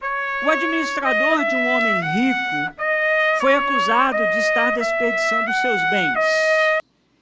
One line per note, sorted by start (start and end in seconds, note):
0.01 1.03 C#5
1.03 1.37 D#5
1.38 2.01 E5
2.01 2.70 F#5
2.77 3.39 D#5
3.39 4.08 C#5
4.10 4.79 D#5
4.79 5.47 E5
5.47 6.15 F#5
6.15 6.80 D#5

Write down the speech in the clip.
O administrador de um homem rico foi acusado de estar desperdiçando seus bens.